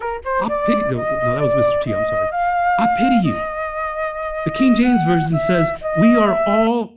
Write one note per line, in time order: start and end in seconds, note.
0.00 0.21 A#4
0.24 0.47 C5
0.48 0.94 D5
0.94 1.38 D#5
1.38 1.85 D5
1.86 2.31 D#5
2.31 3.23 F5
3.23 4.82 D#5
4.82 5.28 F#5
5.32 5.78 E5
5.81 6.26 D#5
6.26 6.67 E5